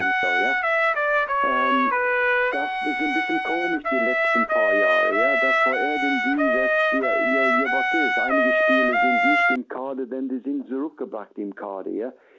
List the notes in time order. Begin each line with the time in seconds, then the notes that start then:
0.00 F#5
0.62 E5
0.95 D5
1.27 C#5
1.91 B4
2.52 F#5
3.84 E5
4.49 D#5
5.12 E5
5.72 F#5
6.37 D#5
7.02 E5
7.65 F#5
8.29 D#5
8.92 F5